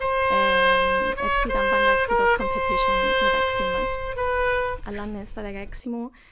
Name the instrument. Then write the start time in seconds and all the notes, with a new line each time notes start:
oboe
0.00 C5
1.16 C#5
1.48 C5
2.08 A#4
2.39 C5
4.16 B4